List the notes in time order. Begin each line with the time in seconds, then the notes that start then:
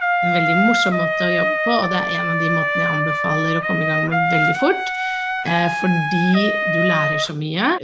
0.00 F5
0.91 D#5
1.82 D5
3.62 D#5
4.11 F5
4.54 F#5
5.45 G#5
6.33 D#5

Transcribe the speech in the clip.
en veldig morsom måte å jobbe på, og det er en av de måtene jeg anbefaler å komme i gang med veldig fort. Eh, fordi du lærer så mye.